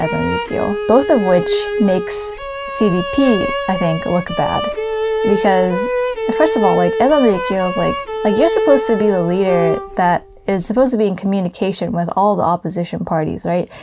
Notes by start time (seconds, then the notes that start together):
0.00 A#4
0.48 G#4
2.37 C#5
4.27 D5
4.75 A4
5.69 B4
6.15 A4
7.09 D5
7.32 B4
7.59 C#5
8.06 A4
9.43 G4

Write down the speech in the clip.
Edano Yukio. Both of which makes CDP, I think, look bad. Because first of all, like Yukio is like like you're supposed to be the leader that is supposed to be in communication with all the opposition parties, right?